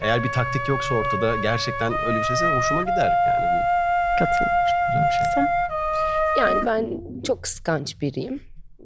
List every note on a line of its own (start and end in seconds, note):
0.00 1.89 C#5
1.89 2.84 D#5
2.85 5.69 F5
5.69 6.64 D#5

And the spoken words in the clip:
Eğer bir taktik yoksa ortada gerçekten öyle bir şeyse hoşuma gider. Yani bu Katılıyorum. güzel bir şey. Sen? Yani ben çok kıskanç biriyim.